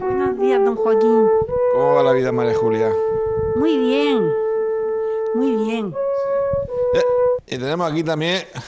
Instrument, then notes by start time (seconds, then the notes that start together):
horn
0.00 F#4
0.37 G4
0.75 A4
1.47 B4
2.24 A4
5.92 C#5
6.67 B4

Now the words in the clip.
Buenos días, don Joaquín. ¿Cómo va la vida, María Julia? Muy bien, muy bien. Eh, Y tenemos aquí también